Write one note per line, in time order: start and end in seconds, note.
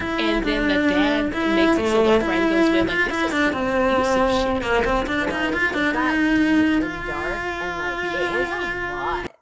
0.00 0.43 E4
0.43 1.31 D4
1.33 1.76 E4
1.76 2.20 A3
2.20 2.87 E4
2.88 3.10 F4
3.10 3.31 E4
3.31 3.52 D4
3.52 4.61 C4
4.61 4.83 A#3
4.84 5.06 C4
5.07 5.29 D4
5.30 5.52 D#4
5.52 5.73 F4
5.73 5.94 D4
5.94 6.82 D#4
6.82 9.24 F4